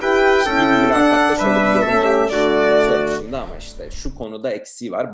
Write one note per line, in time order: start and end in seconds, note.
0.00 0.45 E4
0.00 0.46 G4
0.00 0.45 B4
0.00 0.91 G5
0.45 0.92 C#4
0.45 0.94 E4
0.45 1.37 A4
0.91 1.38 D4
0.91 1.86 D4
0.91 1.37 F#5
1.37 1.85 G3
1.37 1.81 B4
1.37 2.29 E5
1.81 2.30 A3
1.81 2.31 C#4
1.81 2.04 A4
2.05 2.28 G4
2.29 3.23 D3
2.29 3.23 A3
2.29 3.24 F#4
2.29 3.21 D5